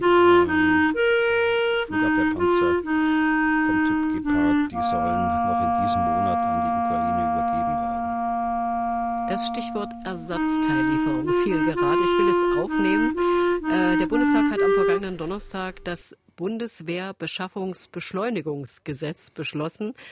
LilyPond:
\new Staff \with { instrumentName = "clarinet" } { \time 4/4 \tempo 4 = 128 f'4 dis'4 ais'2 | dis'4 f'4 dis'2~ | dis'4 d'4 ais2~ | ais1~ |
ais1~ | ais2 dis'2 | f'8 dis'8 f'2 dis'4 | f'4 dis'4 d'4 g'4 | }